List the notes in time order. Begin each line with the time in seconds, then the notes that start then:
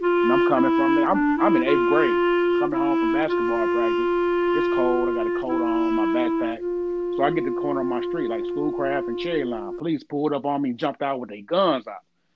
0.00 F4
0.53 E4
1.10 D4
1.36 E4
1.65 F4
2.70 E4
3.26 F4
5.45 E4
6.54 F4